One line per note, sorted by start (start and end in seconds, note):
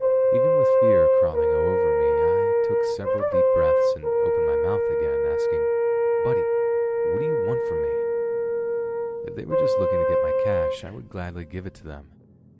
0.00 1.33 C5
1.33 3.00 A#4
3.03 3.19 C5
3.19 3.32 D5
3.32 3.98 C5
4.02 9.49 A#4
9.49 10.82 C5